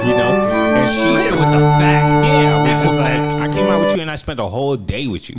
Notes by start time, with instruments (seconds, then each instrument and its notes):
0.00 double bass F#3, saxophone F#4 D5, violin A5
0.25 double bass G3
0.44 double bass A3, saxophone E4, violin G5
0.68 saxophone D4
0.92 saxophone E4 C#5
1.32 double bass D3, saxophone D4 A4, violin F#5
3.52 double bass G3, saxophone B4, violin D5